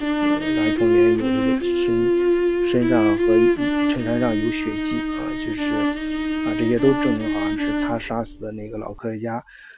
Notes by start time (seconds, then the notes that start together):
0.00 D4
0.40 D#4
0.77 F4
1.19 C4
1.60 F4
2.81 E4
3.18 F4
3.57 D4
3.98 D#4
5.57 D4
5.95 D#4
6.79 D4
7.20 D#4
7.57 D4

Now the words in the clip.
呃，垃圾桶里面有这个身身上和衣衬衫上有血迹啊，就是啊，这些都证明好像是他杀死的那个老科学家，